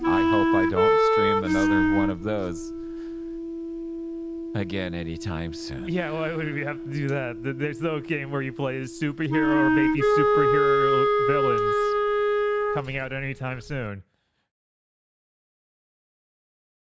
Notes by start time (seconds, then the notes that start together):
0.00 E4
0.73 A4
1.42 D#4
2.11 E4
9.29 D#4
9.97 G#4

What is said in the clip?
I hope I don't stream another one of those again anytime soon. Yeah, why would we have to do that? There's no game where you play as superhero or maybe superhero villains coming out anytime soon.